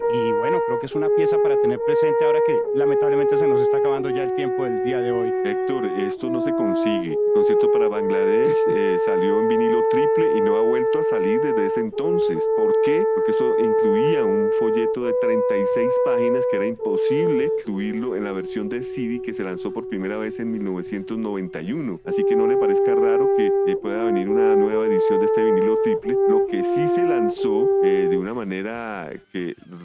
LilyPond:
\new Staff \with { instrumentName = "horn" } { \time 4/4 \tempo 4 = 68 ais'4 gis'4 ais'4 gis'4~ | gis'8 fis'2~ fis'8 e'4 | gis'4 a'2.~ | a'4. gis'8 a'2~ |
a'4 b'2 a'4 | fis'1~ | fis'4 g'2 f'8 g'8 | a'4. g'8 f'4 g'4 | }